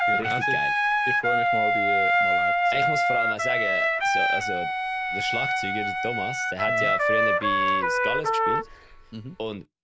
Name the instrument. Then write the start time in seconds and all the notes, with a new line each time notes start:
trumpet
0.00 F5
0.24 F#5
0.41 G#5
1.23 F5
3.38 E5
4.00 G5
4.41 F#5
6.58 E5
6.99 D5
7.41 C#5
7.82 B4
8.24 A4